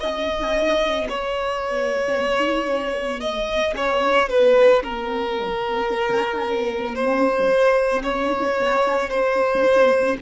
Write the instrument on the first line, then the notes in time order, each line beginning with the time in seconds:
violin
0.00 D#5
1.09 C#5
3.19 D#5
3.76 C#5
4.29 B4
4.83 A#4
6.94 C5
8.03 C#5
9.09 C5